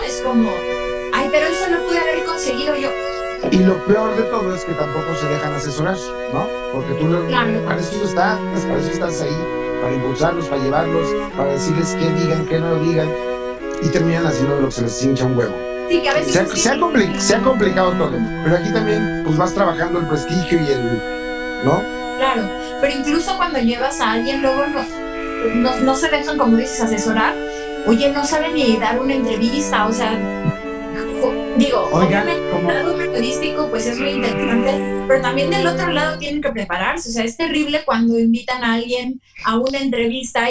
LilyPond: <<
  \new Staff \with { instrumentName = "violin" } { \time 4/4 \tempo 4 = 53 d''4 fis''4. e''8 dis''4 | e''4 dis''4 cis''2 | b'4 cis''4 e''4 dis''4 | cis''4 dis''2 e''4 |
g''4 fis''2.~ | fis''4 gis''4 e''4 fis''4~ | fis''2 e''4. d''8~ | d''2 b'4 c''4 | }
  \new Staff \with { instrumentName = "violin" } { \time 4/4 b'4 cis''8 b'8 cis''4 b'4 | cis''4 b'2 ais'4 | fis'4. gis'8 ais'4 b'4 | gis'8 ais'8 b'2.~ |
b'1~ | b'2 a'2~ | a'4 b'2 a'4~ | a'2 g'2 | }
  \new Staff \with { instrumentName = "viola" } { \time 4/4 fis'1~ | fis'2 gis'4 fis'8 e'8 | dis'4 cis'4 fis'2 | e'4 fis'2 b4 |
e'2 dis'2~ | dis'4 e'2 d'4~ | d'2. cis'4 | fis'2 d'4 c'4 | }
  \new Staff \with { instrumentName = "cello" } { \time 4/4 b4 ais2 b4 | ais4 b4 e4 fis4 | b,4 ais8 gis8 fis4 b4 | cis'4 b4. a8 g8 fis8 |
e4 b2.~ | b4 e'4 cis'4 d'4~ | d'8 cis'8 b8 a8 g4 a4 | d2 g4 e4 | }
>>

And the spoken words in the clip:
Es como, ay, pero eso lo pude haber conseguido yo. Y lo peor de todo es que tampoco se dejan asesorar, ¿no? Porque tú, lo- Claro. para eso estás, para eso estás ahí, para impulsarlos, para llevarlos, para decirles qué digan, qué no digan, y terminan haciendo lo que se les hincha un huevo. Sí, que a veces ha, ha se ha complicado todo, pero aquí también pues vas trabajando el prestigio y el, ¿no? Claro, pero incluso cuando llevas a alguien, luego no, no, no se dejan, como dices, asesorar. Oye, no saben ni dar una entrevista, o sea, digo, Oigan, obviamente como, el lado periodístico pues es muy interesante, pero también del otro lado tienen que prepararse, o sea, es terrible cuando invitan a alguien a una entrevista